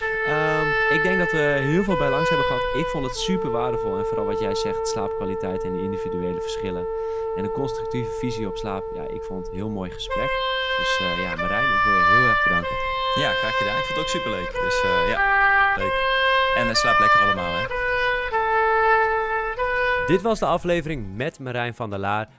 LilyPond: \new Staff \with { instrumentName = "oboe" } { \time 4/4 \tempo 4 = 95 a'2. b'4~ | b'4 a'2.~ | a'1~ | a'1 |
c''2 d''2 | c''2. b'4 | g'4 c''4. d''4 c''8 | b'4 a'2 b'4 | }